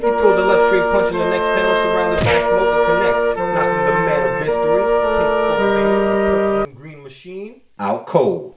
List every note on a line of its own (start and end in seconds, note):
0.00 1.11 A#3
0.00 5.56 F4
0.00 1.12 A#4
0.00 1.12 D5
1.11 2.22 A3
1.11 2.23 C5
1.11 2.25 D#5
2.23 3.34 A#3
2.23 3.35 A#4
2.23 3.36 D5
3.35 4.45 F3
3.35 4.46 A4
3.35 4.47 C5
4.45 5.00 A#3
4.45 6.65 A#4
4.45 5.57 D5
5.01 5.56 A3
5.56 6.65 G3
5.56 6.65 G4
5.56 6.65 D#5